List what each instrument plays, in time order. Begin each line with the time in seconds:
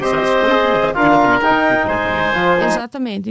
0.00 bassoon C4, trombone G4, oboe C5, clarinet D#5
0.49 trombone G#4
0.94 bassoon D4, trombone F4, oboe A#4, clarinet F5
1.41 bassoon D#4, trombone D#4, clarinet G5
1.87 bassoon G#3, oboe C5, clarinet G#5
2.33 bassoon F3, trombone F4
2.60 trombone D#4